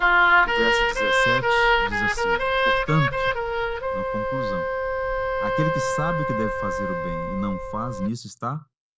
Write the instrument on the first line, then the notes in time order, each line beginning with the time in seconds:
oboe
0.00 F4
0.46 A#4
0.95 C5
1.42 A#4
1.90 G#4
2.17 A#4
2.39 C5
2.86 C#5
3.11 C5
3.34 A#4
3.81 C5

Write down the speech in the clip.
O verso 17 diz assim: Portanto, uma conclusão. Aquele que sabe o que deve fazer o bem e não faz, nisso está